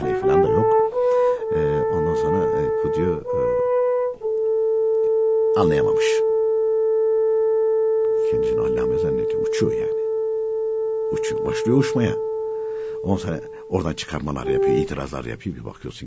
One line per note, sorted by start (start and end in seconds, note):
0.01 0.21 F#4
0.21 0.45 G4
0.45 0.91 A4
0.92 1.38 B4
1.38 3.24 A4
3.24 4.17 B4
4.21 14.43 A4
14.43 14.89 G4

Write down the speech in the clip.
aleyh falan da yok. E, ondan sonra e, bu diyor e, anlayamamış. Kendisini allame zannediyor. Uçuyor yani. Uçuyor. Başlıyor uçmaya. Ondan sonra oradan çıkarmalar yapıyor, itirazlar yapıyor. Bir bakıyorsun